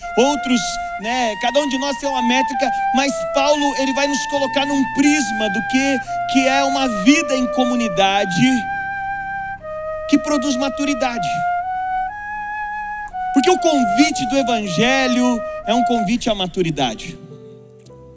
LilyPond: \new Staff \with { instrumentName = "flute" } { \time 4/4 \tempo 4 = 119 f''2 ais''2 | a''4 g''4 e''4 a''4~ | a''2 g''2 | f''4. dis''8 d''2 |
g''2. dis''4~ | dis''2 f''4 fis''4 | gis''2 fis''4 f''4 | fis''8 f''8 dis''2 f''4 | }